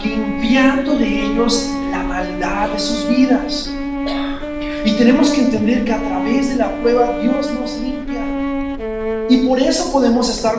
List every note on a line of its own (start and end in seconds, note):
0.00 2.17 C#4
2.17 3.64 D4
3.65 4.38 C#4
4.40 5.86 D4
5.86 6.59 C#4
6.60 8.06 D4
8.06 8.78 C#4
8.78 9.52 A3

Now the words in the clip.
limpiando de ellos la maldad de sus vidas. Y tenemos que entender que a través de la prueba Dios nos limpia. Y por eso podemos estar